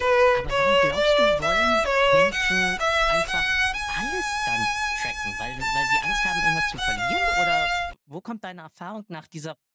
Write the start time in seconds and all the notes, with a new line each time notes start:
0.00 B4
0.49 C#5
0.92 D5
1.42 E5
1.85 C#5
2.31 F#5
2.79 E5
3.27 F#5
3.73 G#5
5.60 A5
6.03 G#5
6.78 F#5
6.97 F5